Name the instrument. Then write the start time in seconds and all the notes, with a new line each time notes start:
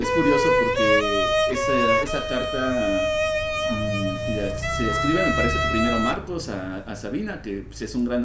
violin
0.02 B4
0.75 C#5
1.00 D#5
1.54 C#5
2.06 D#5
4.61 E5